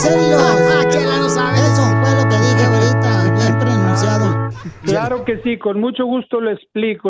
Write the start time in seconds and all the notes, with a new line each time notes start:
0.00 E3 B3 G#4 B4
1.02 C#4 A4
1.50 A2 E4